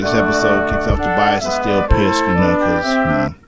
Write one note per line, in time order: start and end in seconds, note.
0.00 0.95 D3
0.00 0.94 A3
0.00 0.92 F#4
0.00 0.95 D5
0.92 1.41 D4
0.92 1.42 D4
0.92 1.39 A4
0.92 1.39 F#5
1.39 1.88 G#3
1.39 1.88 B3
1.39 1.88 B4
1.39 1.62 E5
1.66 1.88 D5
1.88 2.35 A3
1.88 2.35 E4
1.88 2.59 A4
1.88 2.34 C5
2.34 2.83 B3
2.34 2.82 D4
2.34 2.81 D5
2.59 3.28 G4
2.82 3.05 C4
2.82 3.28 C4
2.82 3.28 E5
3.05 3.28 D4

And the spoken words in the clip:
this episode kicks off. Tobias is still pissed, you know, because you know